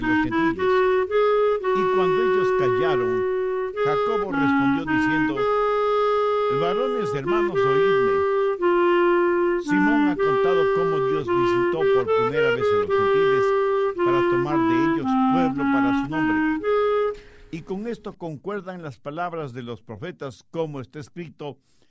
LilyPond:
\new Staff \with { instrumentName = "clarinet" } { \time 4/4 \tempo 4 = 112 dis'8 e'8 fis'4 gis'4 fis'4~ | fis'2. gis'4 | cis'4 dis'4 gis'2~ | gis'4. f'8 g'2 |
f'2 d'4 g'4~ | g'4 f'4 g'8 a'8 ais'8 gis'8 | g'2 f'4 e'4 | c'4 cis'4 dis'4 gis'4 | }